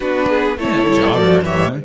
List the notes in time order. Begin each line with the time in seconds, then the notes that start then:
0.00 B3 D4 F#4 B4
0.28 G#4
0.57 A3 E4 A4 C#5
0.87 G3
1.11 F3 F#4 D5
1.41 E3 G4 C#5 E5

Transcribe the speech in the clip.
Yeah, Good job, golf clap for everyone.